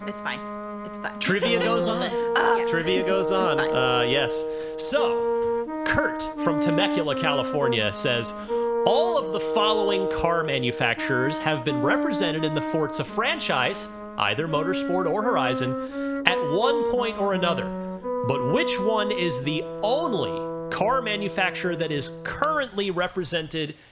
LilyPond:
\new Staff \with { instrumentName = "bassoon" } { \time 4/4 \tempo 4 = 85 gis2 f4 ais4 | dis2. ais4 | dis'4 d'4 c'8. ais16 gis4 | ais4 dis2~ dis8 dis'8~ |
dis'8 d'4 dis'4 gis4.~ | gis8 cis'4 c'4 cis'8 b8 ais8 | gis8 fis4 b2 e8~ | e1 | }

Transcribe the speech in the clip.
It's fine. It's fine. trivia goes on. Ah. Trivia goes on. fine. Uh, yes. So, Kurt from Temecula, California says all of the following car manufacturers have been represented in the Forza franchise, either Motorsport or Horizon, at one point or another. But which one is the only car manufacturer that is currently represented